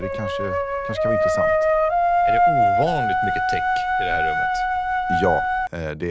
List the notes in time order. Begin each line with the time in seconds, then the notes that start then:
0.00 C#5
0.95 D#5
1.89 F5
2.84 F#5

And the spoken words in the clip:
det kanske, kanske kan vara intressant. Är det ovanligt mycket tech i det här rummet? Ja, det